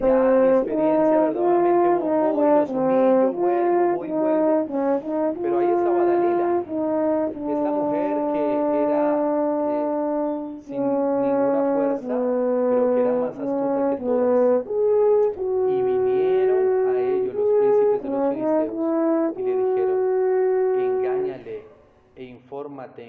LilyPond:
\new Staff \with { instrumentName = "horn" } { \time 4/4 \tempo 4 = 90 c'4 dis'4 f'4 dis'8 d'8 | c'4 f'4 dis'4 cis'8 dis'8 | f'2 dis'4 d'4~ | d'1 |
cis'2 b2 | cis'4 b4 gis'4 fis'4~ | fis'2 gis'4 cis'8 dis'8 | e'4 fis'2. | }